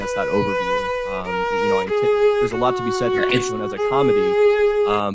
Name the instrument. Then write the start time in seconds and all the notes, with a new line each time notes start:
violin
0.00 B4
1.24 A#4
1.88 G#4
2.51 F#4
3.76 G#4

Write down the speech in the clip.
us that overview. Um, you know, t- there's a lot to be said for Tigtone as a comedy, um,